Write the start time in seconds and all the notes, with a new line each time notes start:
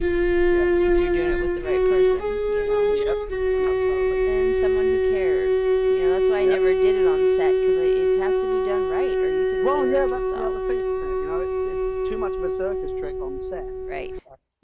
0.00 F4
1.64 F#4
2.19 G#4
3.29 F#4